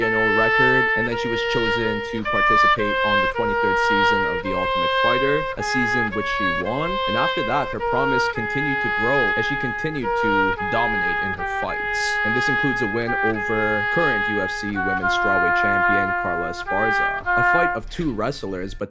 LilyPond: \new Staff \with { instrumentName = "oboe" } { \time 4/4 \tempo 4 = 108 a'2 ais'2 | d''4 c''4 ais'2 | c''2 gis'4 cis''4 | c''2 ais'4 gis'4~ |
gis'2 ais'4 gis'4~ | gis'8 g'8 gis'2~ gis'8 g'8 | gis'2~ gis'8 fis'8 f'4~ | f'2 g'4 f'4 | }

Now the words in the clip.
0 record, and then she was chosen to participate on the 23rd season of The Ultimate Fighter, a season which she won. And after that, her promise continued to grow as she continued to dominate in her fights. And this includes a win over current UFC women's strawweight champion Carla Esparza Garza. A fight of two wrestlers, but